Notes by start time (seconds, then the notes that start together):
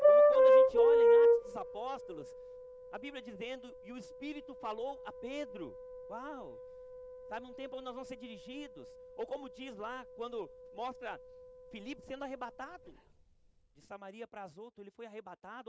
0.00 D5
0.34 C5
0.74 A#4
1.42 B4